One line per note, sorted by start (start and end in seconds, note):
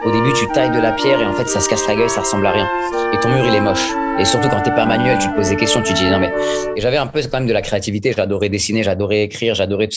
0.00 0.48 A#3
0.00 0.48 F4
0.00 0.48 D5
0.00 0.49 A#5
0.48 0.96 D#4
0.48 1.69 A#4
0.48 0.97 G5
0.96 1.44 D4
0.96 1.46 F4
0.96 2.42 A#5
1.44 1.92 D#4
1.44 2.67 G4
1.69 1.93 C5
1.94 2.42 E4
1.94 2.19 C#5
2.22 2.90 C5
2.42 2.91 F4
2.42 2.91 A5
2.67 3.15 F4
2.90 3.39 A#3
2.90 3.39 D5
2.90 3.87 G5
3.17 3.26 E4
3.26 3.38 D4
3.38 3.88 C4
3.38 4.35 E4
3.38 3.63 C5
3.64 3.87 A#4
3.87 4.34 C#4
3.87 4.83 A4
3.87 4.11 A5
4.13 4.35 G5
4.34 4.82 D4
4.34 5.81 D4
4.34 4.83 F#5
4.82 5.31 G3
4.82 5.32 B4
4.82 5.31 G5
5.31 6.29 A3
5.31 6.79 A4
5.31 5.55 E5
5.58 5.82 D5
5.81 6.29 C#4
5.81 6.30 E5
6.29 6.78 D3
6.29 6.77 F#4
6.29 6.78 D5